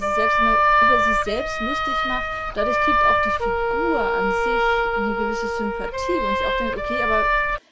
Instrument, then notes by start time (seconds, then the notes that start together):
oboe
0.00 D5
1.25 D#5
2.57 D5
3.40 A#4
5.92 C5
6.76 D5